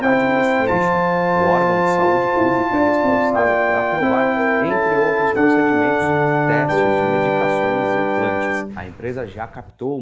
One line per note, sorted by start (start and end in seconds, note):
0.00 0.67 C4
0.00 0.68 E4
0.00 2.69 C5
0.00 0.67 G5
0.67 1.99 F3
0.67 4.01 F4
0.67 3.33 A5
1.99 2.32 F4
2.36 2.69 E4
2.69 3.02 D4
2.69 4.03 D5
3.02 3.35 C4
3.34 4.00 A#3
3.34 4.67 G5
4.00 4.67 C4
4.00 5.35 E4
4.00 4.36 C5
4.36 4.67 A#4
4.67 5.33 C#4
4.67 6.67 A4
4.67 5.35 A5
5.35 6.00 D4
5.35 8.70 D4
5.35 6.67 F#5
6.00 6.67 D3
6.67 8.70 G3
6.67 8.67 B4
6.67 8.67 G5